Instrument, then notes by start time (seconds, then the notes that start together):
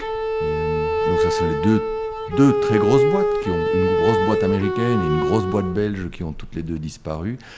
violin
0.00 A4
2.30 G#4
3.44 A4
4.60 F#4